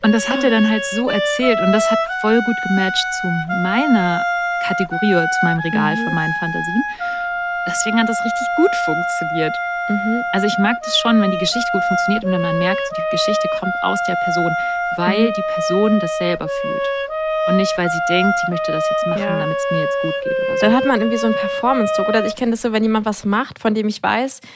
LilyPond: \new Staff \with { instrumentName = "clarinet" } { \time 4/4 \tempo 4 = 86 cis''4. d''8 e''4 fis''4~ | fis''4 f''2 fis''4 | gis''2 f''2~ | f''2.~ f''8 dis''8~ |
dis''8 f''4 cis''4 dis''4 f''8~ | f''4. dis''2 cis''8~ | cis''8 dis''4 f''4 dis''4 cis''8~ | cis''4 c''4 cis''4 dis''4 | }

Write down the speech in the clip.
Und das hat er dann halt so erzählt und das hat voll gut gematcht zu meiner Kategorie oder zu meinem Regal mhm. von meinen Fantasien. Deswegen hat das richtig gut funktioniert. Mhm. Also ich mag das schon, wenn die Geschichte gut funktioniert und dann man merkt, so die Geschichte kommt aus der Person, weil mhm. die Person das selber fühlt. Und nicht, weil sie denkt, die möchte das jetzt machen, ja. damit es mir jetzt gut geht oder so. Dann hat man irgendwie so einen Performance-Druck. Oder ich kenne das so, wenn jemand was macht, von dem ich weiß,